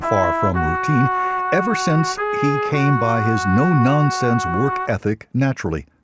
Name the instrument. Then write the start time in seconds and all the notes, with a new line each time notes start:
trombone
0.02 E4
0.54 F#4
2.17 G#4
2.72 F#4